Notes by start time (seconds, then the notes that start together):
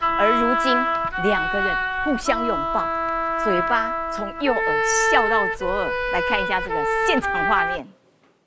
0.01 E4
1.11 F#4
2.24 E4
4.44 A4
5.60 B4
6.68 A4
7.21 G4